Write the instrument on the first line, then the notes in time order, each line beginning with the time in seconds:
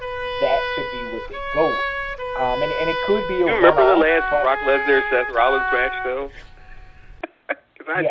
oboe
0.00 B4
1.32 C#5
2.18 B4
3.61 A#4
4.06 F#4
4.48 G#4
5.33 F#4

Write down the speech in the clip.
that to be what they go with. Um, and and it could be a. You remember the last but, Brock Lesnar Seth Rollins match though? Because I yeah.